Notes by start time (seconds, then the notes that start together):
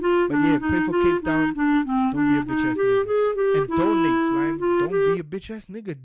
0.00 F4
0.29 D4
0.59 D#4
0.89 F4
1.22 D#4
1.55 D4
1.84 C4
2.13 D4
2.45 D#4
2.76 G4
3.06 G#4
3.35 G4
3.68 E4
4.58 F4
4.89 G4